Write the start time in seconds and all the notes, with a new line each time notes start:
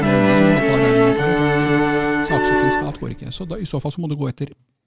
0.00 G3 D4 B4 E5
0.58 A3 C#4 A4
1.15 D3 D4 F#5
2.28 D4 F#4 A5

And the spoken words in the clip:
Det er jo vi som må ta regninga for det, for en saksøke stat går ikke. Så da, i så fall så må du gå etter